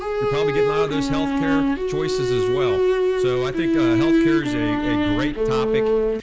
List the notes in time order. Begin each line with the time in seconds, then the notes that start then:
0.00 G#4
0.90 C#4
1.76 F#4
3.54 E4
4.43 D4
5.36 A3